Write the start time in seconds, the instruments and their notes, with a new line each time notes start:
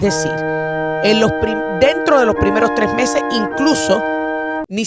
0.00 tuba D#3, trombone D#4, trumpet G5
0.06 horn A#4
1.22 tuba D#4
2.34 tuba D4, trombone F4, trumpet G#5
3.50 trombone D#4, tuba D#4, trumpet G5